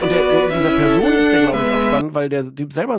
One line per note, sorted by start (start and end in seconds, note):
0.00 0.50 B3
0.00 0.51 F#4
0.00 0.76 B4
0.00 0.49 D5
0.49 1.00 C#4
0.49 1.02 E4
0.49 0.99 E5
0.76 1.52 A4
1.01 1.52 D4
1.01 1.51 D4
1.01 1.52 F#5
1.51 2.01 G#3
1.51 2.01 B3
1.51 2.01 B4
1.51 2.01 E5